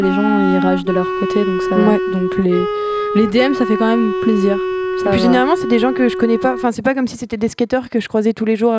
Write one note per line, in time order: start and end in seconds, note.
0.00 0.81 C#4
0.84 2.47 F#4
2.47 3.31 G#4
3.34 6.67 F#4